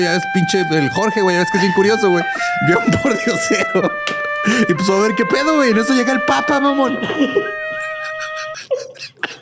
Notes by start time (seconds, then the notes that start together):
0.00 G5
0.94 A5
1.87 G5
2.38 F5
2.85 E5
3.80 D5
4.76 C5
5.70 D5
6.66 D#5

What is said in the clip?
Ya ves, pinche el Jorge, güey. Ya ves que es bien curioso, güey. Vio un pordiosero. Y pues a ver qué pedo, güey. En eso llega el papa, mamón.